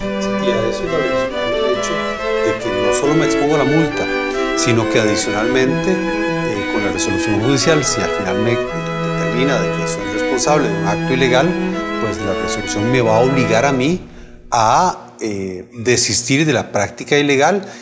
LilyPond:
<<
  \new Staff \with { instrumentName = "violin" } { \time 4/4 \tempo 4 = 138 d''2 e''4 d''4 | e''2 d''4 e''4 | fis''4 g''4 e''4 fis''4~ | fis''4 gis''2 fis''4 |
gis''4 fis''8 e''4. dis''4 | e''2. fis''4 | gis''2. e''4 | fis''2 e''2 | }
  \new Staff \with { instrumentName = "violin" } { \time 4/4 b'2 c''4 d''4~ | d''4 c''4 b'4 a'4~ | a'4 g'2 c''4 | b'1~ |
b'4 cis''4 b'2~ | b'1~ | b'1 | cis''4 b'2. | }
  \new Staff \with { instrumentName = "viola" } { \time 4/4 g'2.~ g'8 a'8 | b'4 a'4 fis'4 e'4 | d'2 e'2 | dis'4 e'2 dis'4 |
e'4. fis'8 gis'4 fis'4 | gis'2. dis'4 | e'1~ | e'4 dis'4 gis'2 | }
  \new Staff \with { instrumentName = "cello" } { \time 4/4 g2 c'4 b8 a8 | gis4 a4 b4 cis'4 | d'4 b4 c'8 b8 a4 | b4 e8 fis8 gis8 e8 b4 |
e'8 dis'8 cis'4 b2 | e2. b4 | e2~ e8 fis8 gis4 | a4 b4 e2 | }
>>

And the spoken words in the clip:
Y a eso, Gabriel, sumarle el hecho de que no solo me expongo a la multa, sino que adicionalmente, eh, con la resolución judicial, si al final me determina de que soy responsable de un acto ilegal, pues la resolución me va a obligar a mí a eh, desistir de la práctica ilegal